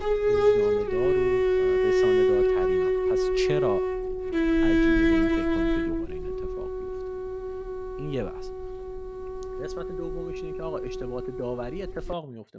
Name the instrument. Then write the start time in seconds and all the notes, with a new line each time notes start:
viola
0.00 G#4
0.87 F#4
4.31 E4
6.04 F#4